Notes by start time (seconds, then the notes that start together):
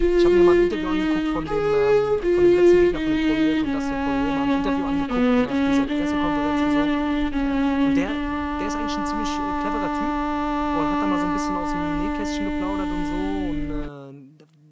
0.00 F4
0.70 D#4
1.46 G#4
2.23 F4
2.93 D#4
3.64 C#4
5.09 B3
5.49 C#4
5.88 D4
7.32 C#4
8.07 D4